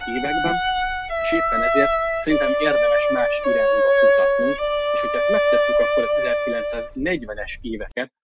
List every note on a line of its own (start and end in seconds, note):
0.00 1.09 F#5
1.09 2.24 E5
2.29 3.43 D5
3.43 4.58 C#5
4.58 6.89 D5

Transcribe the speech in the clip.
években, és éppen ezért szerintem érdemes más irányba kutatnunk, és hogyha ezt megtesszük, akkor az 1940-es éveket,